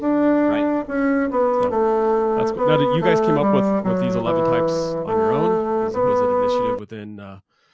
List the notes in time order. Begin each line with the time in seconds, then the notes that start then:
0.00 D4
0.88 C#4
1.31 B3
1.69 A3
2.57 B3
3.00 A3
3.40 G3
3.83 F#3
4.23 E3
5.06 A3
5.93 B3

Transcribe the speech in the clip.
Right. So that's cool. Now, you guys came up with with these eleven types on your own? Is mm-hmm. was it initiative within uh,